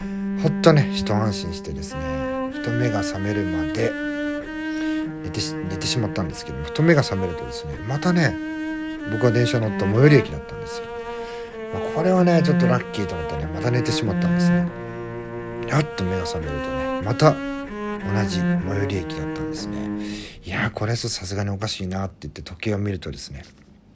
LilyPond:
\new Staff \with { instrumentName = "cello" } { \time 4/4 \tempo 4 = 95 g2. c'4 | d'4 dis'4 d'4 dis'4 | dis2 ais2~ | ais16 dis'2 d'4 g8 a16~ |
a16 ais2 a4 f8.~ | f16 ais4 dis4 f4 ais,8.~ | ais,4 ais4 c'4 cis'4 | gis8 g8 f8 cis8 dis4 gis,4 | }